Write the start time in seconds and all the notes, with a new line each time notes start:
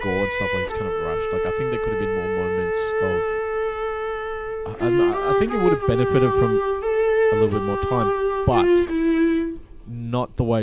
0.00 B4
0.68 A4
4.80 F4
5.12 G4
5.49 G#4
5.80 G4
6.82 A4
7.51 G4
8.52 F4
8.88 E4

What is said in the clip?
Gorr and stuff like is kind of rushed. Like I think there could have been more moments of. I, I don't know. I think it would have benefited from a little bit more time, but not the way